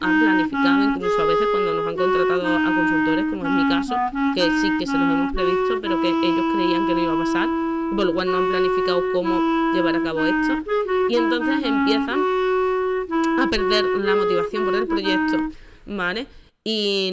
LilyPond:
\new Staff \with { instrumentName = "clarinet" } { \time 4/4 \tempo 4 = 124 dis'4 cis'4 gis'2 | fis'4 dis'2 cis'4 | b8 cis'8 dis'4 cis'4 fis'4 | e'1~ |
e'4 fis'2 e'4~ | e'4 dis'4 gis'8 fis'8 e'8 dis'8 | cis'4 fis'2 e'4 | fis'4 gis'4 fis'8. e'16 dis'4 | }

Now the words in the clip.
han planificado, incluso a veces cuando nos han contratado a consultores, como es mi caso, que sí que se los hemos previsto, pero que ellos creían que no iba a pasar, y por lo cual no han planificado cómo llevar a cabo esto. Y entonces empiezan a perder la motivación por el proyecto, ¿vale? Y